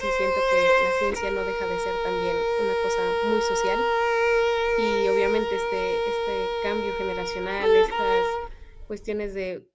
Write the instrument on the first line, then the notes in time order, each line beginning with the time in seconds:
violin
0.00 C5
1.15 A#4
7.61 A4
7.90 A#4